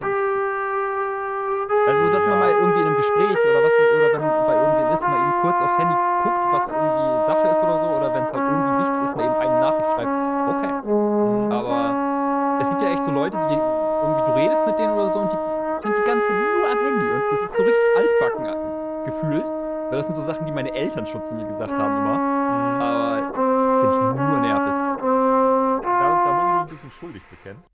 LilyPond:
\new Staff \with { instrumentName = "trombone" } { \time 4/4 \tempo 4 = 72 g'2 gis'2 | ais'4 dis'4 f'2 | dis'2 cis'4 dis'4 | cis'4 gis4 cis'2 |
dis'2. gis'4~ | gis'4 ais'4 dis'2~ | dis'2 cis'2 | c'4 cis'4 c'4 f'4 | }